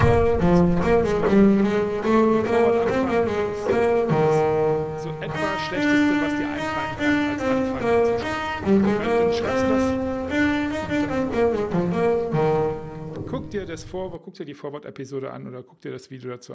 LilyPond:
\new Staff \with { instrumentName = "double bass" } { \time 4/4 \tempo 4 = 146 ais4 f4 ais8 gis8 g4 | gis4 a4 ais4 c'8 ais8 | gis4 ais4 dis2~ | dis4 dis'4 d'2 |
dis'4 d'4 c'4 ais4 | dis'4 g8 gis8 ais4 c'4~ | c'4 d'4 dis'8 d'8 c'8 ais8 | gis8 f8 ais4 dis2 | }